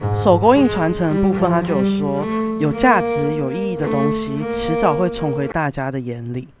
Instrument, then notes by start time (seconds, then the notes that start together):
double bass
0.00 G#2
0.55 G#3
1.08 G3
1.37 F3
1.66 G3
2.21 A3
2.73 A#3
3.85 A3
4.40 A#3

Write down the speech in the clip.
手工艺传承的部分，他就有说，有价值、有意义的东西，迟早会重回大家的眼里。